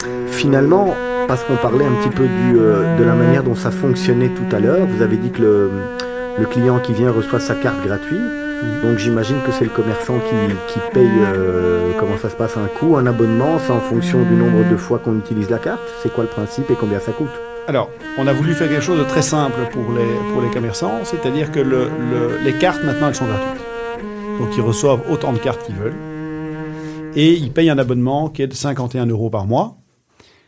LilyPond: \new Staff \with { instrumentName = "cello" } { \time 4/4 \tempo 4 = 70 b,4 b8 ais8 gis8 fis8 e4 | fis2~ fis16 b4.~ b16~ | b16 cis'4 d'4. c'8 ais8 a16~ | a16 ais8 g8 a4 ais4 c'8.~ |
c'16 f4 ais2~ ais8.~ | ais4 dis'8 d'8 c'8 ais8 gis4 | ais4 dis4 dis'8 d'8 c'8 ais8 | gis4 ais4 dis2 | }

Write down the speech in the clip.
Finalement, parce qu'on parlait un petit peu du, euh, de la manière dont ça fonctionnait tout à l'heure, vous avez dit que le, le client qui vient reçoit sa carte gratuite. Mhm. Donc j'imagine que c'est le commerçant qui, qui paye, euh, comment ça se passe, un coût, un abonnement, c'est en fonction du nombre de fois qu'on utilise la carte? C'est quoi le principe et combien ça coûte? Alors, on a voulu faire quelque chose de très simple pour les, pour les commerçants, c'est-à-dire que le, le- les cartes, maintenant, elles sont gratuites. Donc, ils reçoivent autant de cartes qu'ils veulent. Et ils payent un abonnement qui est de 51 euros par mois.